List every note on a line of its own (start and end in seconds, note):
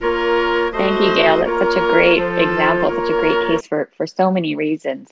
0.00 0.72 A#3
0.00 0.73 F4
0.00 0.72 A#4
0.00 0.72 C#5
0.72 1.44 A3
0.72 1.45 F#4
0.72 1.44 C5
0.72 1.44 D#5
1.44 2.16 A#3
1.44 3.61 F4
1.44 2.16 A#4
1.44 2.16 C#5
2.16 2.88 F3
2.16 2.87 A4
2.16 2.88 C5
2.87 3.61 A#3
2.87 3.59 A#4
2.87 3.60 C#5